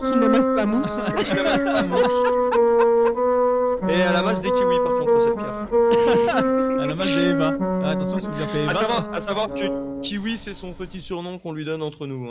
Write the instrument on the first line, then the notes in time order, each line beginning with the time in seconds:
bassoon
0.00 C4
0.63 G#3
1.25 C#4
1.89 B3
2.52 A#3
3.13 B3
3.81 F#3
4.42 B3
5.04 A#3
5.34 G#3
5.70 A#3
6.30 C4
6.97 C#4
7.58 F#3
8.20 G#3
9.46 C#3